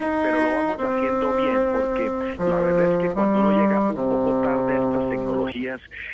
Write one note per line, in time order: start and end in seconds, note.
0.00 0.77 D#4
0.77 2.35 C4
2.38 3.14 F3
3.14 3.93 G3
3.94 5.52 C3